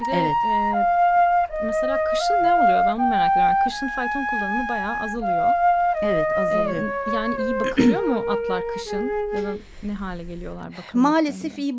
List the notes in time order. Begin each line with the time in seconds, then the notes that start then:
0.00 A#5
0.72 F5
1.48 D#5
2.19 F5
2.97 G5
3.69 G#5
5.20 F5
5.94 D#5
6.66 C#5
7.37 C5
7.76 A#4
8.85 G#4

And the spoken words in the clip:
Bir de evet. e, mesela kışın ne oluyor? Ben onu merak ediyorum. Yani kışın fayton kullanımı bayağı azalıyor. Evet azalıyor. Ee, yani iyi bakılıyor mu atlar kışın ya da ne hale geliyorlar bakım Maalesef iyi